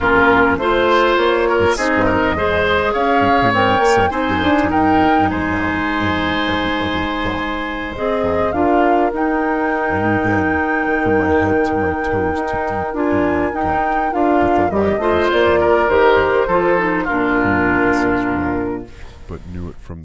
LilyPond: <<
  \new Staff \with { instrumentName = "flute" } { \time 4/4 \tempo 4 = 102 ais'4 c''4 cis''4 dis''4~ | dis''4 f''4 g''4 gis''4 | g''4 gis''2.~ | gis''4. dis''4 f''4 g''8~ |
g''1~ | g''2 gis''4 g''4 | f''4 dis''4 d''4 c''4~ | c''4 ais'2. | }
  \new Staff \with { instrumentName = "oboe" } { \time 4/4 f'4 c''4. ais'8 gis'8 ais'8 | c''4 cis''2 c''4 | ais'4 c''2.~ | c''2~ c''8 ais'4.~ |
ais'1~ | ais'1~ | ais'4. c''4 ais'4. | a'4 f'2. | }
  \new Staff \with { instrumentName = "clarinet" } { \time 4/4 cis'4 f'2 dis'4 | gis'2 ais'4 dis'4~ | dis'1~ | dis'4. gis'4 f'4 dis'8~ |
dis'1~ | dis'2 f'4 dis'4 | f'4 g'8 f'4. g'4 | f'8 dis'8 d'2. | }
  \new Staff \with { instrumentName = "bassoon" } { \time 4/4 ais4 a4 ais4 c'4 | gis4 cis'4 c'8 ais8 c'8 d'8 | dis'4 gis2.~ | gis4. c'4 d'4 dis'8~ |
dis'2~ dis'8 dis4.~ | dis4 dis'4 d'4 dis'4 | d'4 g8 a8 ais4 dis4 | f4 ais,2. | }
>>